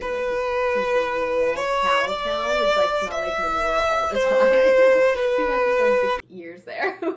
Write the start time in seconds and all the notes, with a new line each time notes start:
0.00 B4
1.56 C#5
2.07 D5
3.11 E5
4.14 C5
5.15 B4